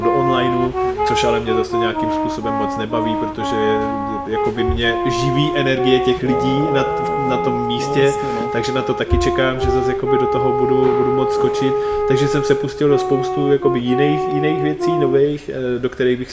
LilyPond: \new Staff \with { instrumentName = "saxophone" } { \time 4/4 \tempo 4 = 126 f'4. fis'8 gis'4 fis'8 f'8 | dis'4 cis'4 dis'4 cis'4~ | cis'4 gis'8 fis'8 f'2 | fis'4 gis'2.~ |
gis'2. f'4 | g'4 gis'2.~ | gis'2. fis'4~ | fis'8 f'8 fis'2 f'4 | }